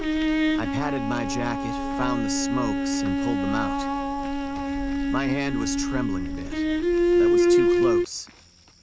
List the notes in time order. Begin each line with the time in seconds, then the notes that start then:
0.00 D#4
0.62 C#4
6.51 D#4
6.82 F4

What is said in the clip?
I patted my jacket, found the smokes, and pulled them out. My hand was trembling a bit. That was too close.